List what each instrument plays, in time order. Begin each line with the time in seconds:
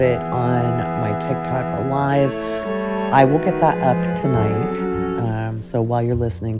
0.00 cello E3, clarinet B3 E5, flute G#4
2.09 cello A3, clarinet A3 C#5, flute E4
2.64 cello G3, flute A4
3.14 cello D#3, flute F#4, clarinet B4
3.68 cello F3, clarinet G#3, flute G#4
4.20 cello F#3, clarinet A3 A4
4.48 clarinet B3
4.73 clarinet C#4, flute F#4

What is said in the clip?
it on my TikTok live. I will get that up tonight. Um, so while you're listening